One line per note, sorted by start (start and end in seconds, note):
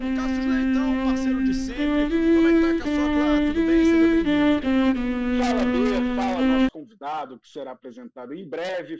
0.00 1.76 C4
1.76 2.10 D4
2.10 2.80 E4
2.84 3.54 D4
3.54 4.24 E4
4.24 4.60 D4
4.63 4.95 C4
4.95 6.36 B3
6.36 6.69 C4